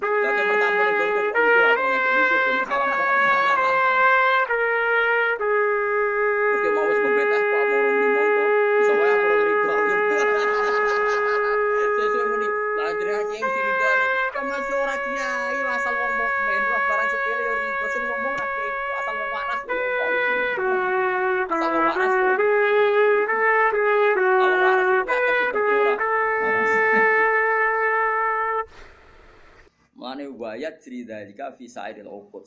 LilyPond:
\new Staff \with { instrumentName = "trumpet" } { \time 4/4 \tempo 4 = 67 gis'4. ais'8 c''4 cis''4 | c''4 ais'4 gis'2~ | gis'1~ | gis'2. c''4 |
cis''1~ | cis''2 b'4 fis'4 | e'8 fis'8 gis'4 a'8 gis'8 fis'4 | b'8 gis'8 a'2. | }